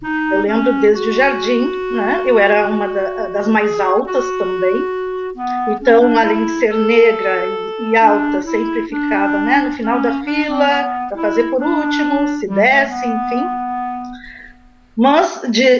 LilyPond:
\new Staff \with { instrumentName = "clarinet" } { \time 4/4 \tempo 4 = 135 dis'4 cis'4 fis'2~ | fis'1 | gis'4 fis'2. | b4 cis'8 d'8 e'4 a'4~ |
a'2 d'4 e'4 | d'2 cis'4 d'8 c'8 | b4 e'4 d'2 | g8 a8 b2. | }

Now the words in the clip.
eu lembro desde o jardim, né, eu era uma da, das mais altas também, então, além de ser negra e, e alta, sempre ficava né, no final da fila, para fazer por último, se desse, enfim. Mas de,